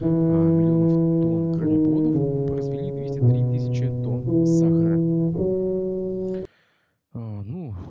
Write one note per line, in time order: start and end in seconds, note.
0.00 1.60 E3
1.60 2.13 D#3
2.13 3.20 C#3
3.20 4.26 B2
4.26 5.33 E3
5.37 6.44 F#3